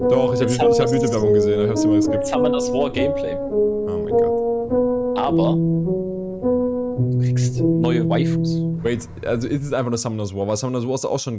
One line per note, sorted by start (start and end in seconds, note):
0.00 0.58 B3
0.59 1.17 A#3
1.19 1.74 G#3
1.74 2.03 D#4
2.06 2.34 C#4
2.34 2.92 B3
2.96 3.50 C#4
3.50 4.08 G#3
4.10 4.68 A#3
4.69 5.28 B3
5.28 5.84 E3
5.84 6.42 F#3
6.42 6.97 B3
6.97 7.55 B2
7.59 8.75 E3